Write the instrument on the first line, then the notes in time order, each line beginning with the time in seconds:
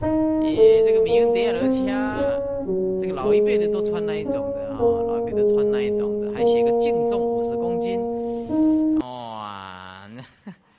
tuba
0.01 D#4
0.56 A3
1.08 A#3
1.59 C4
2.16 C#4
2.65 F#3
3.22 G#3
4.25 C#4
4.79 A#3
5.30 G#3
6.37 A#3
8.49 D#4